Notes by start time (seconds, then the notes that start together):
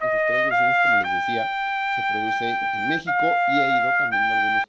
0.00 D#5
0.50 F5
1.04 G5
3.06 F5
4.11 G5